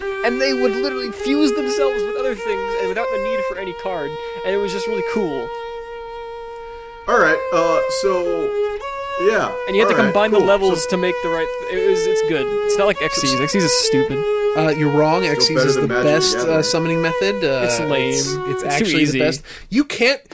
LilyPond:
\new Staff \with { instrumentName = "violin" } { \time 4/4 \tempo 4 = 102 g'2 gis'2 | ais'4 c''4 ais'2~ | ais'1 | c''2 gis'4 cis''4 |
b'4. ais'8 b'2 | a'4 gis'4 cis''4 b'8 a'8 | gis'4 ais'4. gis'8 fis'4 | b'2 ais'4 fis'4 | }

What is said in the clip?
and they would literally fuse themselves with other things and without the need for any card, and it was just really cool. All right, uh, so yeah, And you had to right, combine cool. the levels So- to make the right. Th- it was it's good. It's not like Xyz. Xyz is stupid. Uh, you're wrong. Xyz is the Magic best the uh, summoning method. Uh, It's lame. It's, it's It's too actually easy. the best. You can't.